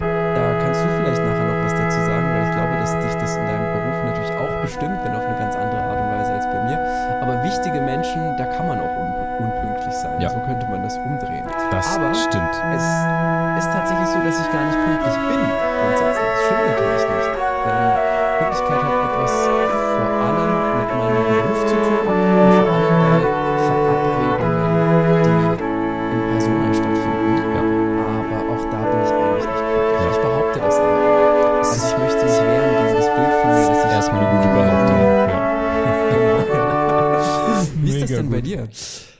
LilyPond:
<<
  \new Staff \with { instrumentName = "flute" } { \time 4/4 \tempo 4 = 51 e''1 | fis''1~ | fis''4.~ fis''16 gis''2~ gis''16~ | gis''8. e''2 fis''8 e''8 d''16~ |
d''4.~ d''16 cis''4 d''8 cis''8 b'16~ | b'4.~ b'16 a'2~ a'16~ | a'8 b'8 cis''4 d''4 e''4 | fis''4 e''2 d''4 | }
  \new Staff \with { instrumentName = "violin" } { \time 4/4 b'1~ | b'1~ | b'1~ | b'8. cis''2. b'16~ |
b'4.~ b'16 a'2~ a'16~ | a'8. gis'4 e'2~ e'16~ | e'4 a'4 gis'4 a'4~ | a'4 b'4 a'2 | }
  \new Staff \with { instrumentName = "trombone" } { \time 4/4 gis'1 | dis'1~ | dis'4.~ dis'16 e'2~ e'16~ | e'4.~ e'16 a'8 g'8 fis'4~ fis'16~ |
fis'8. e'2 d'8 e'8 fis'16~ | fis'8. e'4 cis'2~ cis'16~ | cis'8 d'8 e'4 d'4 e'4 | d'4. cis'16 b16 cis'4 fis'4 | }
  \new Staff \with { instrumentName = "cello" } { \time 4/4 e1 | b1~ | b4.~ b16 e'4 e4 e'16~ | e'16 dis'8 cis'8 b8 a4 ais4 b16~ |
b16 a8 gis4 a8 gis8 fis8 e8 d16~ | d8. e4 a,2~ a,16 | a2 b4 cis'4 | d'4 g4 a4 d4 | }
>>